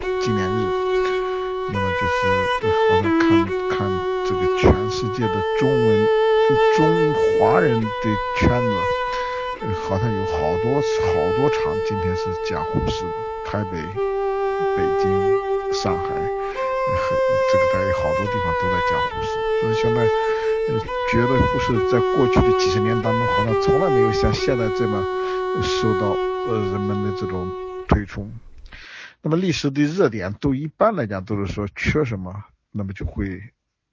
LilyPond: \new Staff \with { instrumentName = "violin" } { \time 4/4 \tempo 4 = 69 fis'2 b'4 a'8 e'8 | fis'2 a'2~ | a'4 b'2 a'4~ | a'1 |
g'2. c''4~ | c''4 b'4 a'2 | b'4 fis'4. b'8 g'4 | fis'1 | }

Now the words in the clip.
纪念日。那么就是好像看看这个全世界的中文中华人的圈子，好像有好多好多场今天是讲胡适的，台北、北京。上海，很这个大概好多地方都在讲胡适，所以现在，呃，觉得护士在过去的几十年当中，好像从来没有像现在这么受到呃人们的这种推崇。那么历史的热点都一般来讲都是说缺什么，那么就会